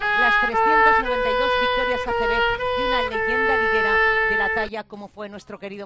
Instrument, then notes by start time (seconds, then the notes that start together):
oboe
0.00 G#4
0.52 A4
1.03 B4
2.07 A#4
2.58 B4
3.11 A4